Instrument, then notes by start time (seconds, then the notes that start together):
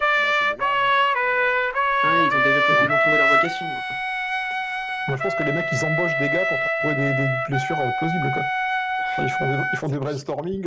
trumpet
0.00 D5
0.59 C#5
1.14 B4
1.74 C#5
2.30 D5
2.88 E5
3.44 F#5
5.19 E5
7.51 F#5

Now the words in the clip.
Ah bah c'est de l'art hein, à ce point-là. Ah, ils ont développé, ils ont trouvé leur vocation. là. Moi, je pense que les mecs, ils embauchent des gars pour trouver des, des blessures euh, plausibles, quoi. Enfin, Ils font des, ils font des brainstorming.